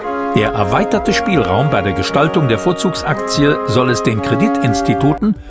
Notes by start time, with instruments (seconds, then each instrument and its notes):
0.00 double bass C#4, trombone F4, clarinet G#4, flute F5
0.53 double bass C4, trombone D#4
1.05 double bass A#3, trombone C#4, clarinet A#4
1.57 double bass G#3
2.07 double bass F#3, flute D#5
3.12 double bass G#3, trombone C4, clarinet G#4
4.15 trombone C#4, double bass C#4, flute F5
4.66 clarinet G4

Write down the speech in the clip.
Der erweiterte Spielraum bei der Gestaltung der Vorzugsaktie soll es den Kreditinstituten,